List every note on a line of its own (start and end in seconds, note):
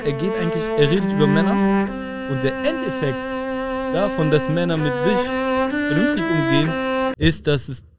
0.00 0.95 A3
0.99 1.87 G3
1.87 4.73 C4
4.78 5.25 B3
5.25 5.70 C4
5.70 6.17 D4
6.17 6.65 E4
6.66 7.14 C4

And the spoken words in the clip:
Er geht eigentlich, er redet über Männer. Und der Endeffekt davon, dass Männer mit sich vernünftig umgehen, ist, dass es,